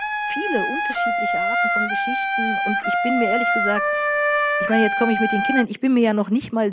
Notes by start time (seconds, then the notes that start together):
0.00 G#5
0.94 F5
1.87 G5
2.83 F5
3.75 D5
4.70 G5